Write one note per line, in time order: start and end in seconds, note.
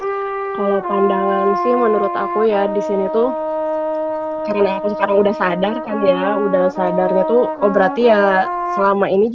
0.00 0.83 G4
0.83 2.50 F4
2.50 5.88 D#4
5.90 6.74 C#4
6.74 7.57 D#4
7.57 8.00 C#4
8.01 8.43 D#4
8.43 8.85 F4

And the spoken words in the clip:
Kalau pandangan sih menurut aku ya di sini tuh karena aku sekarang udah sadar kan ya, udah sadarnya tuh oh berarti ya selama ini